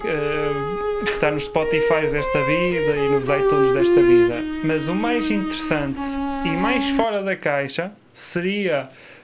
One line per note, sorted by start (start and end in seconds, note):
0.00 1.60 G#4
1.61 2.15 A#4
2.17 2.71 C5
2.71 2.96 A#4
2.96 3.23 G#4
3.26 3.77 G4
3.77 4.30 F4
4.30 5.93 D#4
5.96 7.04 C#4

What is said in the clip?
Eh, que está nos Spotify desta vida e nos iTunes desta vida. Mas o mais interessante e mais fora da caixa seria